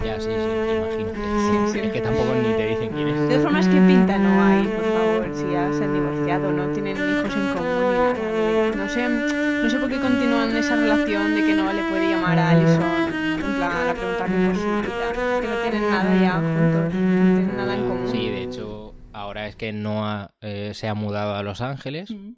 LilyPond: \new Staff \with { instrumentName = "cello" } { \time 4/4 \tempo 4 = 103 a2 gis4 a4~ | a4 d4 fis4 g4 | a4 d2. | d'8 cis'8 b4 a4 d'4~ |
d'4 cis'4 d'4 dis'4 | e'4 e4 e'8 dis'8 cis'8 b8 | ais8 fis8 gis8 ais8 b8 ais8 gis8 fis8 | e4 fis4 b,2 | }